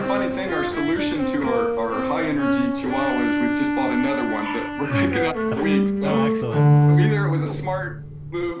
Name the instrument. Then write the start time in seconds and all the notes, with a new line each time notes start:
double bass
0.00 C4
0.48 F4
0.72 E4
0.96 D4
1.17 C4
1.43 A#3
1.90 C4
2.37 C#4
2.88 D4
4.89 C#4
5.11 B3
5.34 A3
5.60 G3
6.08 A3
6.53 D3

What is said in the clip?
funny thing, our solution to our, our high energy Chihuahua is we've just bought another one that we're picking up a week. So oh, excellent. either it was a smart move,